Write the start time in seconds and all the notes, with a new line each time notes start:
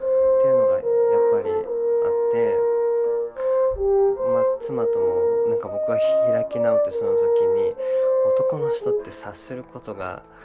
0.00 C5
0.82 A#4
1.43 A4
1.66 A#4
3.35 C5
3.75 G4
4.16 C5
4.60 A#4
5.65 D#5
6.49 D5
6.91 A#4
7.76 C5
8.58 A#4
8.81 G#4